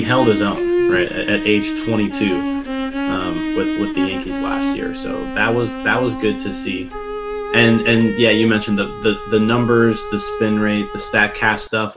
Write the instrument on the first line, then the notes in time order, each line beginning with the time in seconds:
viola
0.01 D#4
0.55 F4
1.09 D#4
2.09 C#4
2.65 C4
2.92 C#4
3.19 D#4
3.95 C#4
4.10 C4
4.29 C#4
4.77 C4
6.90 G#4
7.96 A#4
8.52 G#4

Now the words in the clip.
held his own. Right at, at age 22 um, with with the Yankees last year. So that was that was good to see. And and yeah, you mentioned the the the numbers, the spin rate, the Statcast stuff.